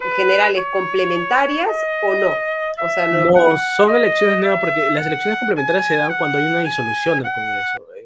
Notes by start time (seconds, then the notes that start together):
0.00 B4
0.55 C#5
1.67 D#5
2.76 E5
3.34 F#5
3.87 D#5
4.43 E5
4.97 F#5
5.56 G#5
6.09 F#5
6.64 G#5
7.23 F#5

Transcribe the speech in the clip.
generales complementarias o no? O sea, no... no... son elecciones nuevas porque las elecciones complementarias se dan cuando hay una disolución del Congreso.